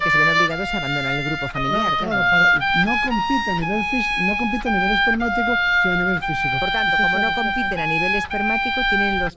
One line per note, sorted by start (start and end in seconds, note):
0.00 0.50 D5
0.50 1.53 F5
1.54 2.05 D#5
2.10 2.60 F5
2.60 2.86 G5
2.86 3.10 G#5
3.10 3.61 A#5
3.61 4.65 G#5
4.65 5.17 G5
5.19 6.21 F5
6.21 7.76 G5
7.76 8.27 G#5
8.30 9.30 G5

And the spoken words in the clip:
que se ven obligados a abandonar el grupo familiar, claro. para- y no compite a nivel fis- no compite a nivel espermático, sino a nivel físico. Por tanto, Eso como no refleja- compiten a nivel espermático, tienen los